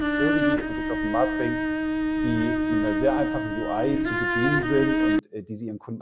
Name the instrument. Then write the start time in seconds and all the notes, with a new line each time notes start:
cello
0.00 D4
0.60 D#4
4.05 F4
4.62 D#4